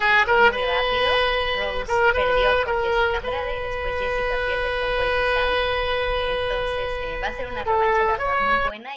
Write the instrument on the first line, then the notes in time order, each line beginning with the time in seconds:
oboe
0.00 G#4
0.26 A#4
0.51 B4
1.88 A#4
2.13 B4
2.66 A#4
3.23 B4
7.65 A4
8.18 C#5